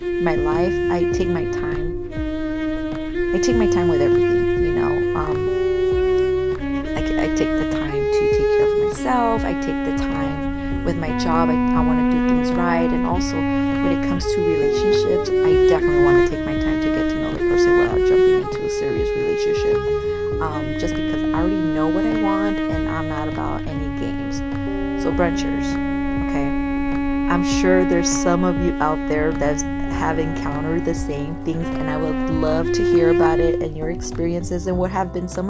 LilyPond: \new Staff \with { instrumentName = "viola" } { \time 4/4 \tempo 4 = 57 f'2 dis'4 f'4~ | f'4 fis'4~ fis'16 cis'16 dis'4 gis'8~ | gis'8 cis'2 b4.~ | b8 cis'4 gis'4 fis'8 f'8 dis'8~ |
dis'8 f'8 fis'8 gis'2 dis'8~ | dis'2~ dis'8 cis'4.~ | cis'1~ | cis'2 c'4 f'4 | }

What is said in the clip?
in my life. I take my time. I take my time with everything, you know. Um I, I take the time to take care of myself. I take the time with my job. I, I want to do things right. And also, when it comes to relationships, I definitely want to take my time to get to know the person without jumping into a serious relationship. Um, just because I already know what I want and I'm not about any games. So, brunchers, okay? I'm sure there's some of you out there that have encountered the same things, and I would love to hear about it and your experiences and what have been some